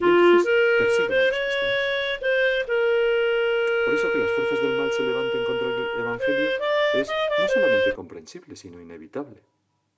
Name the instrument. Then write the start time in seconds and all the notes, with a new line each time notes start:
clarinet
0.00 F4
0.44 A#4
1.09 C5
1.31 C#5
2.21 C5
2.67 A#4
6.19 C5
6.59 D5
7.07 D#5
7.29 D5
7.48 C5